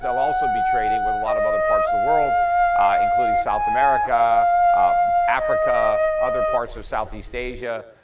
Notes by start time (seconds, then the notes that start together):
0.00 F#5
1.26 D#5
1.86 F5
3.45 G#5
4.10 F5
5.36 D#5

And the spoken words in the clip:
they'll also be trading with a lot of other parts of the world, uh, including South America, uh, Africa, other parts of Southeast Asia.